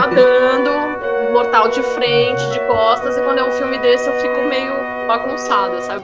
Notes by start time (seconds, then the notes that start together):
0.00 B3 F#4 B4 D5
0.98 A#3 C#5 F#5
1.49 B4
1.99 C#5
2.50 E5
2.99 B3 B4 D#5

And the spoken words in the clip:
nadando, mortal de frente, de costas, e quando é um filme desse eu fico meio bagunçada, sabe?